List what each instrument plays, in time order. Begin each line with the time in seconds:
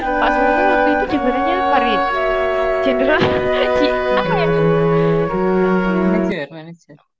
0.00 cello B3, horn D4, oboe B4, flute G5
1.06 horn C#4, oboe C#5, flute F#5
1.12 cello A#3
2.09 horn F#4, flute E5
3.18 cello B3, oboe B4, flute D#5
4.23 cello E3, horn G#4, flute C#5
5.28 cello F#3, horn F#4, oboe A#4
5.84 horn E4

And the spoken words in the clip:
Pak Sono waktu itu jabatannya apa, Ri? Jenderal Ci apa ya? Manager. Manager, manager.